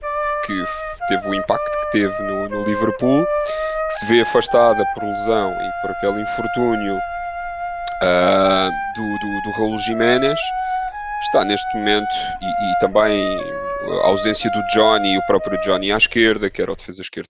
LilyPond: \new Staff \with { instrumentName = "flute" } { \time 4/4 \tempo 4 = 121 d''4 dis''4 f''8 dis''8 d''4 | dis''4 c''4 d''4 dis''4 | gis''4 g''4 f''2~ | f''1~ |
f''4 g''4 gis''4. fis''8 | e''4 fis''4 gis''4 fis''4~ | fis''4 f''4 dis''4 cis''4 | dis''4 f''2 dis''4 | }